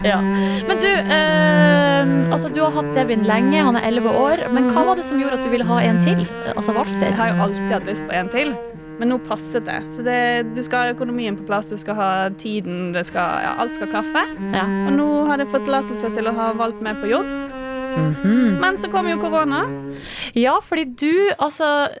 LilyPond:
\new Staff \with { instrumentName = "cello" } { \time 4/4 \tempo 4 = 96 g4 a8 g8 f4 e4 | d4 g4 a4 b4 | c'4 f4 ais8 gis8 g8 f8 | g8 dis8 ais4 dis2~ |
dis1~ | dis4 dis'2 g4 | gis2. cis'4 | c'4 cis'4 gis4 cis4 | }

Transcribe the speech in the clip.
Ja. Men du, eh, altså, du har hatt Devin lenge, han er 11 år. Men hva var det som gjorde at du ville ha en til? Altså Walter? Jeg har jo alltid hatt lyst på en til. Men nå passet det. Så det, du skal ha økonomien på plass, du skal ha tiden, det skal, ja, alt skal klaffe. Ja. Og nå har jeg fått tillatelse til å ha valgt med på jobb. Men så kom jo korona. ja, fordi du altså